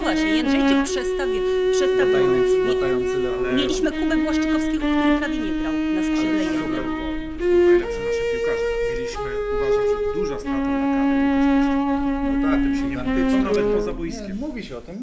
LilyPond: \new Staff \with { instrumentName = "viola" } { \time 4/4 \tempo 4 = 138 dis'4 cis'4 fis'2~ | fis'1~ | fis'4 dis'2 d'4 | dis'1~ |
dis'4 f'4 ais'2~ | ais'4 gis'2. | cis'1~ | cis'2 c'4 gis4 | }